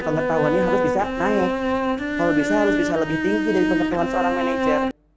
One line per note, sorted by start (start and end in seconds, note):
0.00 0.98 B3
1.02 1.98 C4
1.98 2.94 D4
2.94 3.93 D#4
3.95 4.91 C4